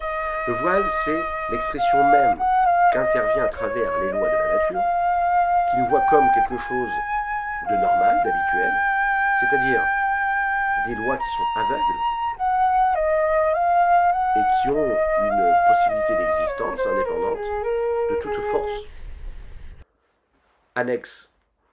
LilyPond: \new Staff \with { instrumentName = "flute" } { \time 4/4 \tempo 4 = 102 dis''2. f''4 | fis''8 f''8 dis''4 cis''4 dis''4 | f''2 g''4 gis''4~ | gis''4 f''4 g''2~ |
g''2~ g''8 gis''8 ais''4~ | ais''4 fis''4 dis''4 f''4 | fis''4 dis''4 f''4 dis''4 | cis''8 c''8 ais'8 gis'8 ais'4 gis'4 | }